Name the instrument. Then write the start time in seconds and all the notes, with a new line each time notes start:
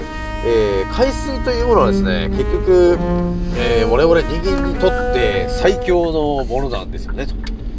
double bass
0.00 D#4
1.75 G3
2.35 G#3
2.95 F3
3.57 A#3
4.19 D#4
4.44 C#4
4.76 B3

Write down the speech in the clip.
えー、海水というものはですね、結局、えー、我々人間にとって最強のものなんですよね、と。